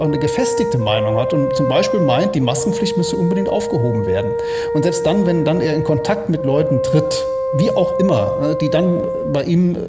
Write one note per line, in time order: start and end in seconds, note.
0.00 0.78 A#4
0.78 2.36 C5
2.38 6.33 A#4
6.34 9.50 C5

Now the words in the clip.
eine gefestigte Meinung hat und zum Beispiel meint, die Maskenpflicht müsse unbedingt aufgehoben werden. Und selbst dann, wenn dann er in Kontakt mit Leuten tritt, wie auch immer, ne, die dann bei ihm